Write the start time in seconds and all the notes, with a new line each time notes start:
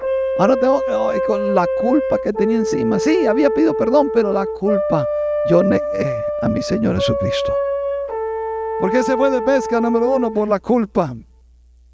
0.00 C5
2.34 A4
4.64 D5
6.95 C#5
8.09 A4